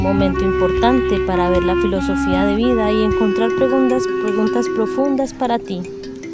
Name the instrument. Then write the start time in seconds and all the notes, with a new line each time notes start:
clarinet
0.00 C#4
0.32 F#4
1.30 F4
1.93 C#4
2.60 F#4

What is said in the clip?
momento importante para ver la filosofía de vida y encontrar preguntas, profundas para ti.